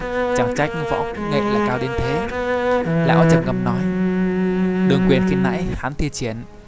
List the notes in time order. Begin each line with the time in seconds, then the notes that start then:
0.00 B3
0.58 A#3
1.16 G#3
1.72 A#3
2.30 B3
2.85 E3
3.43 F#3